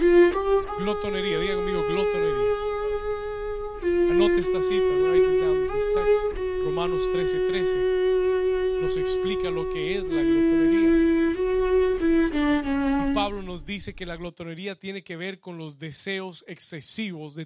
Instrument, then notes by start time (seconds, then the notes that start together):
viola
0.00 F4
0.33 G4
0.67 G#4
3.82 F4
4.42 F#4
5.68 G#4
6.35 F#4
10.10 E4
11.34 F#4
12.00 E4
12.32 D4
12.63 C#4